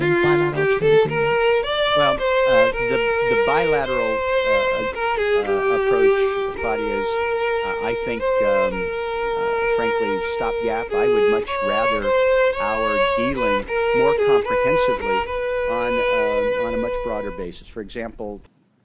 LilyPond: \new Staff \with { instrumentName = "violin" } { \time 4/4 \tempo 4 = 110 f'4 g'8 a'8 ais'4 d''4 | c''4 ais'2 c''4~ | c''4 ais'8 gis'8 g'2 | ais'2. c''4 |
ais'1 | gis'4 cis''4 c''4 cis''4~ | cis''8 b'8 ais'4 gis'8 b'4 ais'8 | b'1 | }